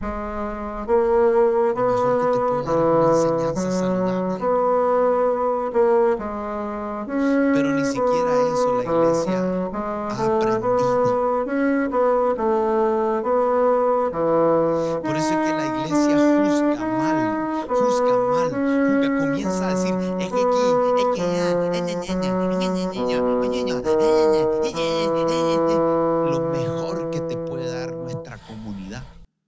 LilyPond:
\new Staff \with { instrumentName = "bassoon" } { \time 4/4 \tempo 4 = 68 gis4 ais4 b4 e4 | fis4 b4. ais8 gis4 | cis'4 b4 e8 fis8 gis8 a8 | b4 cis'8 b8 a4 b4 |
e4 dis'4 d'4 dis'4 | b4 cis'4 fis4 b4 | f4 fis4 b,4 dis4 | e1 | }